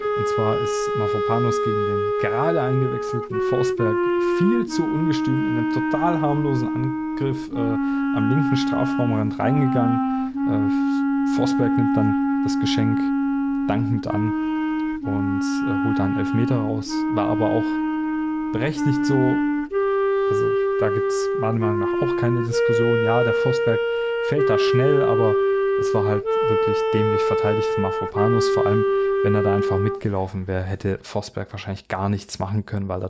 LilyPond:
\new Staff \with { instrumentName = "clarinet" } { \time 4/4 \tempo 4 = 64 gis'2.~ gis'8 fis'8 | f'4 dis'2. | cis'2 c'4 cis'4~ | cis'2. dis'4 |
cis'2 dis'2 | d'4 g'2 f'4 | ais'2 g'2 | a'2 g'2 | }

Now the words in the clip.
Und zwar ist Mafropanos gegen den gerade eingewechselten Forsberg viel zu ungestüm in einem total harmlosen Angriff äh, am linken Strafraumrand reingegangen. Äh, Forsberg nimmt dann das Geschenk dankend an und äh, holt da einen Elfmeter raus. War aber auch berechtigt so. Also da gibt es meiner Meinung nach auch keine Diskussion. Ja, der Forsberg fällt da schnell, aber es war halt wirklich dämlich verteidigt von Mafropanus. Vor allem, wenn er da einfach mitgelaufen wäre, hätte Forsberg wahrscheinlich gar nichts machen können, weil er